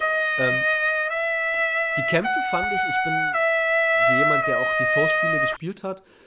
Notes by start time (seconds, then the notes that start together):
0.00 D#5
1.09 E5
2.23 F#5
3.33 E5
4.42 D#5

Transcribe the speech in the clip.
Ähm, die Kämpfe fand ich, ich bin wie jemand, der auch die Souls-Spiele gespielt hat,